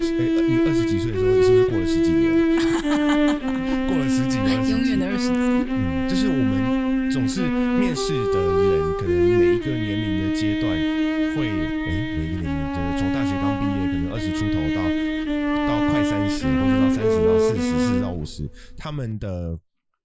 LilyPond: \new Staff \with { instrumentName = "viola" } { \time 4/4 \tempo 4 = 106 e'2 fis'4 e'4~ | e'4 d'4 c'2~ | c'4 b4 c'2~ | c'4 b4 g'2 |
f'4 dis'2.~ | dis'2 cis'2~ | cis'4 dis'2 d'4~ | d'4 c'4 a4 b4 | }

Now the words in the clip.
哎，你二十几岁的时候，你是不是过了十几年了？过了十几年，永远的二十几。嗯，就是我们总是面试的人，可能每一个年龄的阶段会，哎，每一个年龄就是从大学刚毕业，可能二十出头到到快三十，或是到三十到四十，四十到五十，他们的